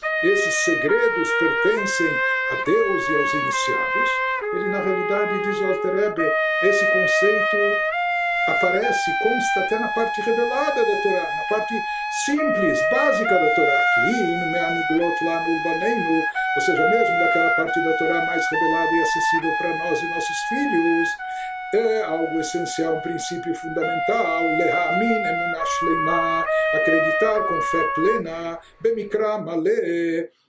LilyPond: \new Staff \with { instrumentName = "trumpet" } { \time 4/4 \tempo 4 = 68 dis''4 ais'4 c''4 cis''4 | c''4 gis'2 dis''4~ | dis''4 f''4 g''4 gis''4~ | gis''2 dis''4 f''4 |
fis''4 gis''4. fis''8 f''4 | fis''4 a''4 gis''2 | fis''2. f''4~ | f''4 cis''4 dis''4 cis''4 | }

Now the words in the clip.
esses segredos pertencem a Deus e aos iniciados. Ele, na realidade, diz o Alter Ebe, esse conceito aparece, consta até na parte revelada da Torá, na parte simples, básica da Torá, que ou seja, mesmo daquela parte da Torá mais revelada e acessível para nós e nossos filhos, é algo essencial, um princípio fundamental, lehamin emunash leima, acreditar com fé plena, bemikra malé,